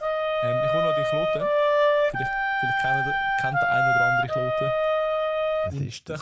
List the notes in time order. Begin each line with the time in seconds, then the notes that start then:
0.00 D#5
1.39 D5
2.13 G5
3.53 F5
4.28 D#5